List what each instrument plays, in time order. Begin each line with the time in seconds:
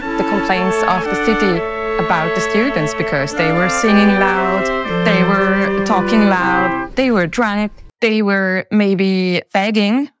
0.00 cello C#4, clarinet E4, oboe A4, trumpet A5
0.52 cello A3, clarinet A4, oboe C#5
0.95 trumpet G#5
1.04 cello D4, oboe D5, trumpet F#5
1.54 cello A3, oboe C#5, trumpet E5
3.31 cello D4, oboe D5, trumpet F5
3.59 cello C4
3.85 cello B3, clarinet G4, trumpet G5
4.33 cello C4, oboe C5, trumpet E5
4.84 cello F3, clarinet A4, trumpet D5
5.35 cello G3, clarinet G4
5.88 clarinet F4, oboe B4
6.35 cello C3, clarinet E4, oboe G4, trumpet C5